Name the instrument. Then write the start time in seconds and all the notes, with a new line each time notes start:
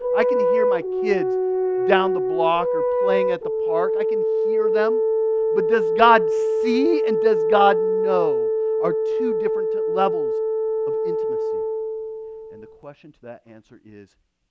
horn
0.00 B4
0.81 F#4
2.54 B4
3.41 A4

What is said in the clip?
I can hear my kids down the block or playing at the park. I can hear them. But does God see and does God know are two different levels of intimacy. And the question to that answer is